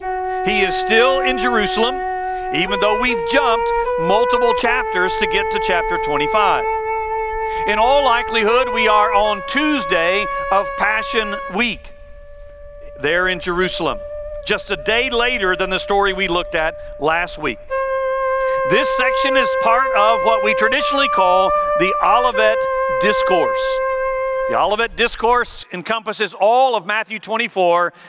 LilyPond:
\new Staff \with { instrumentName = "flute" } { \time 4/4 \tempo 4 = 78 fis'2.~ fis'8 b'8 | ais'4 b'4 a'2~ | a'2. b'4 | cis''2. d''4~ |
d''1~ | d''2. c''4~ | c''2. d''4~ | d''4 c''2. | }